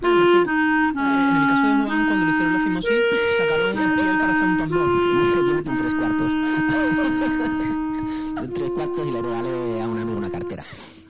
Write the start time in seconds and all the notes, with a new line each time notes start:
0.02 F4
0.45 D#4
0.93 C#4
1.87 D#4
2.83 A#4
3.74 D#4
4.68 F4
5.65 D#4
8.44 F4